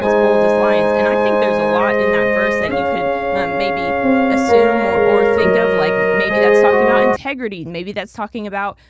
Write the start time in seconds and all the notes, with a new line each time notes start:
0.00 G#3 D#4 C5 G#5
1.80 G#4 D#5
2.68 C#4 C#5 F5
4.02 C4
4.48 A#3 A#4
4.94 G#3
5.37 F#3 D#5
6.28 G#3 G#4 C5
6.72 F#4